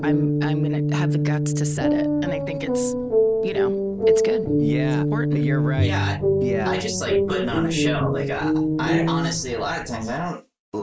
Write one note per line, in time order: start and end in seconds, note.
0.00 1.76 D3
1.80 2.23 D4
2.23 2.66 C#4
2.66 3.10 B3
3.10 3.54 A3
3.54 3.98 G3
4.00 4.44 A3
4.46 5.76 D3
5.76 6.20 G2
6.21 6.63 G3
6.63 7.07 F#3
7.09 7.28 G3
7.28 7.50 F#3
7.52 7.74 E3
7.74 7.96 D3
7.99 8.40 C#3
8.40 8.84 D#3
8.85 9.29 E3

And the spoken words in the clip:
I'm I'm going to have the guts to set it. And I think it's you know it's good Yeah. it's important You're right. Yeah, Yeah. I just like putting on a show. Like I, I honestly, a lot of times I don't,